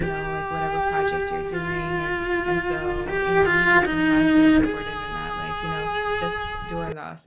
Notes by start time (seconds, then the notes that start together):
0.02 G4
1.53 F4
3.08 G4
3.45 F4
3.85 D#4
4.64 G#4